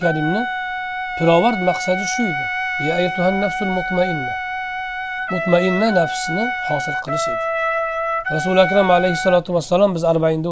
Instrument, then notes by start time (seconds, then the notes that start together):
trumpet
0.00 F#5
5.28 E5
5.87 F#5
7.07 E5
8.24 F#5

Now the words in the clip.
karimni pirovard maqsadi shu edi. Ya nafsul mutmainna. Mutmainna nafsni hosil qilish edi. Rasuli akram alayhissalotu vassalom biz arbainda